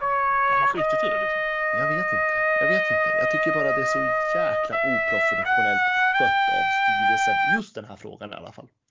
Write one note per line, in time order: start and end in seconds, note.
0.00 0.72 C#5
0.77 4.71 D#5
4.71 5.43 E5
5.45 6.13 F#5
6.13 7.58 G5